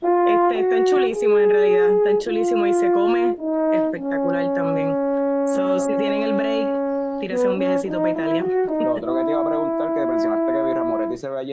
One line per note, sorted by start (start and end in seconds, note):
0.02 0.55 F4
0.55 1.11 F#4
1.12 2.24 G#4
2.26 3.38 F4
3.38 3.94 D#4
3.94 7.30 C#4
7.30 7.55 B3
7.55 7.83 C#4
7.87 8.15 D#4
8.15 8.40 E4
8.40 8.68 F#4
8.68 8.96 D#4
8.96 11.21 E4